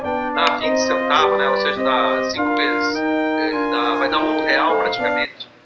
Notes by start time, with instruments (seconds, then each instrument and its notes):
0.00 tuba B3, trombone D4, horn D5, trumpet G5
0.34 trumpet F5
0.60 tuba C4, trombone D#4, horn C5, trumpet D#5
0.88 trombone F4
1.15 tuba G3, trombone G4, horn B4
1.21 trumpet D5
1.75 tuba C4, horn C5, trumpet D#5
2.35 tuba D4, trombone F4, horn A#4, trumpet F5
2.93 trombone D#4, tuba D#4, trumpet G5
3.51 tuba D4, trombone F4, trumpet G#5
4.09 trombone D#4, tuba D#4, trumpet G5
4.67 tuba A3, horn C5, trumpet F5
4.98 tuba B3, trombone D4, horn D5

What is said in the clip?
Dá 20 centavos, né? Ou seja, dá 5 vezes, eh, dá, vai dar um real praticamente